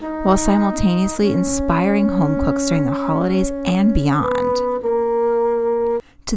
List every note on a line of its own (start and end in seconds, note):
0.00 1.20 D#4
1.20 4.19 C#4
4.19 4.79 B3
4.82 6.00 A#3